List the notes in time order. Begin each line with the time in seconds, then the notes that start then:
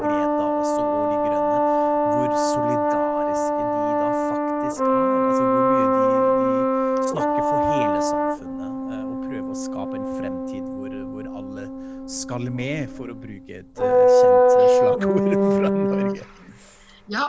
0.00 D4
4.76 C4
7.18 D4
8.37 C4
13.77 B3
14.97 G3